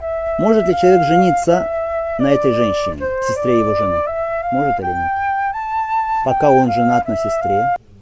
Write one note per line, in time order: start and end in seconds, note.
0.00 0.71 E5
0.71 1.45 F5
1.47 2.19 E5
2.19 2.93 D5
2.99 3.35 C5
3.35 4.06 D5
4.06 4.42 E5
4.42 4.79 F5
4.81 5.52 G5
5.52 6.27 A5
6.28 6.65 G5
6.66 7.03 F5
7.04 7.41 E5
7.41 7.76 F5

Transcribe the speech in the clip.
Может ли человек жениться на этой женщине, сестре его жены? Может или нет? Пока он женат на сестре,